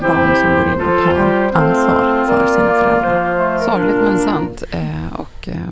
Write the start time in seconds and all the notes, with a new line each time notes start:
0.00 C3 E4 G4 C5
0.76 F3 F4 A4
1.14 G3 G4
1.50 A3 C4 F4
2.26 A#3 D5
2.64 A#3
3.02 F3 C5
3.35 A3
3.59 A#4
3.74 A#2 D4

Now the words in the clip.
barn som går in och tar ansvar för sina föräldrar. Sorgligt men sant. Eh, och eh,